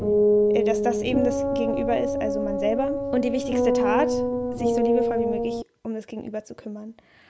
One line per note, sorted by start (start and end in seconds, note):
0.00 1.07 G#3
1.12 3.51 C#4
3.51 4.58 B3
4.58 5.62 A#3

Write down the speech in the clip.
äh, dass das eben das Gegenüber ist, also man selber. Und die wichtigste Tat, sich so liebevoll wie möglich um das Gegenüber zu kümmern.